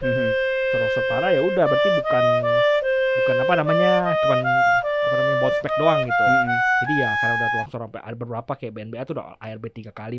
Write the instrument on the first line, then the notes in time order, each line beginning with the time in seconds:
clarinet
0.01 C5
1.63 D5
2.03 D#5
2.42 D5
2.82 C5
3.64 D5
4.02 D#5
4.43 F5
4.82 D5
5.66 D#5
6.07 F5
6.46 F#5
6.85 G#5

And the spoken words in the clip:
Mhm. Longsor-longsor parah ya udah berarti bukan bukan apa namanya cuman apa namanya bounce back doang gitu. Mhm. Jadi ya karena udah longsor sampai ada beberapa kayak BNBA tuh udah ARB tiga kali,